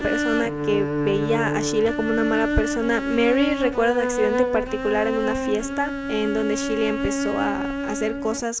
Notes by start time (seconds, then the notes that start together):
0.00 D4
0.44 D3
1.86 D4
2.79 C#4
3.72 B3
4.66 C4
5.59 C#4